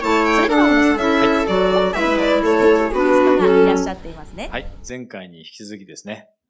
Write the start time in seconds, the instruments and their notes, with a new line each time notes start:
0.00 bassoon A3, clarinet E4, viola C#5, violin A5
0.25 violin G5
0.47 bassoon D4, clarinet D4, viola A4, violin F#5
0.96 bassoon C#4, clarinet E4, violin E5
1.46 bassoon F#3, clarinet F#4, violin D5
1.93 bassoon G#3, clarinet E4, viola B4, violin E5
2.18 violin D5
2.42 bassoon A3, viola A4, violin C#5
2.90 bassoon B3, clarinet D4, viola F#4, violin B4
3.38 bassoon F#3, clarinet C#4, violin A4